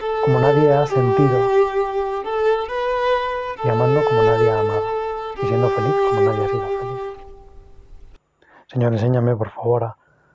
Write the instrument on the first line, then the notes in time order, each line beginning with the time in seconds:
violin
0.00 A4
0.89 G4
2.23 A4
2.68 B4
3.56 A4
5.35 G4